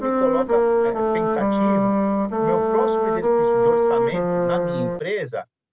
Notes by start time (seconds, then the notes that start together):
0.00 C4
0.47 A#3
0.93 A3
1.38 G3
2.30 A3
3.21 A#3
4.11 F3